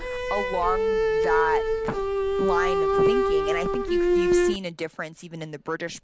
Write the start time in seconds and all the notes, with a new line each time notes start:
0.00 B4
0.62 A4
1.93 G4
3.88 F4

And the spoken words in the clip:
along that line of thinking and I think you you've seen a difference even in the British